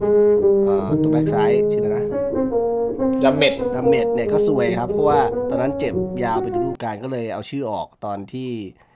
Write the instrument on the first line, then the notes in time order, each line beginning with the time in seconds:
tuba
0.00 G#3
0.41 G3
0.88 D#3
1.25 G#3
2.11 C#4
2.34 C4
2.51 A#3
2.98 C4
3.36 C#4
3.58 B3
3.82 A#3
4.24 G#3
4.66 F#3
4.87 G#3
5.10 A#3
5.31 B3
5.49 C#4
5.93 F#3
6.33 F#4
6.52 F4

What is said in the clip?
อตัวแบ็กซ้ายชื่ออะไรนะดัมเม็ตต์ดัมเม็ตต์เนี่ยก็ซวยครับ เพราะว่าตอนนั้นเจ็บยาวไปฤดูกาลก็เลยเอาชื่อออกตอนที่